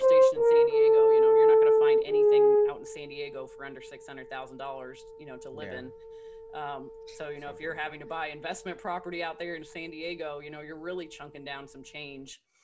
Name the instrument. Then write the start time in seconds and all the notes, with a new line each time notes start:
horn
0.00 C5
0.36 A#4
0.69 A4
2.07 G#4
2.72 A4